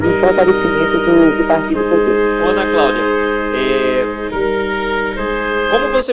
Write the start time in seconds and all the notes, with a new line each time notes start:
0.00 G3 D#4 A#4 D#5
1.73 G#3 G#4 C5
4.31 G3 A#4
5.16 G#3 G#4 C5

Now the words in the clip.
no fortalecimento do, do Partido Podemos. Ana Cláudia, é, como você